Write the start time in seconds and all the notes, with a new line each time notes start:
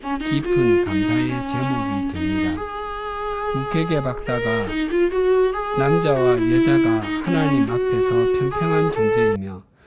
0.03 C#4
0.20 D#4
0.44 F4
0.86 D#4
1.28 C#4
2.15 D#4
2.56 G#4
4.26 A#4
4.67 D#4
4.90 F4
5.11 F#4
5.53 G#4
6.16 F#4
6.37 E4
7.02 D#4
7.24 C#4
7.67 F#4
8.51 G#4
8.95 A4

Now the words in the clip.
깊은 감사의 제목이 됩니다. 무케게 박사가 남자와 여자가 하나님 앞에서 평평한 존재이며